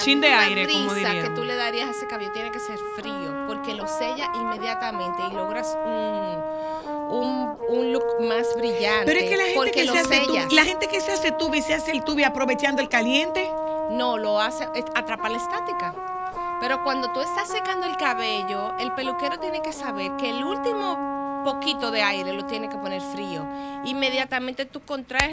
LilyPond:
\new Staff \with { instrumentName = "trombone" } { \time 4/4 \tempo 4 = 79 gis'1 | cis'4 dis'8 f'8 fis'8 f'8 dis'4~ | dis'4 d'4 ais2~ | ais4 c'4 dis'2 |
d'4 dis'2. | f'4 fis'8 f'4. fis'4~ | fis'4 f'8 dis'8 cis'2~ | cis'1 | }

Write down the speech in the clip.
Chin de aire, como brisa que diríamos. tú le darías a ese cabello tiene que ser frío, porque lo sella inmediatamente y logras un, un, un look más brillante. Pero es que la gente que se hace tubi, la gente que se hace tubi se hace el tubi aprovechando el caliente. No, lo hace, atrapa la estática. Pero cuando tú estás secando el cabello, el peluquero tiene que saber que el último poquito de aire lo tiene que poner frío. Inmediatamente tú contraes